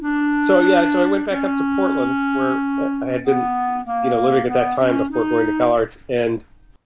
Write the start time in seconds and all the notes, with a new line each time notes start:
0.00 D4
1.29 C#4
3.22 B3
3.84 A#3
4.46 B3
4.80 C#4
5.09 D#4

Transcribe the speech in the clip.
So yeah, so I went back up to Portland where I had been, you know, living at that time before going to Cal Arts, and